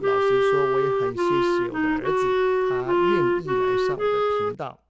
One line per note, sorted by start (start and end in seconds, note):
0.00 1.13 G4
1.14 1.70 F4
1.70 1.98 D#4
2.01 2.84 F#4
2.84 3.41 F4
3.45 3.95 F#4
3.95 4.52 G#4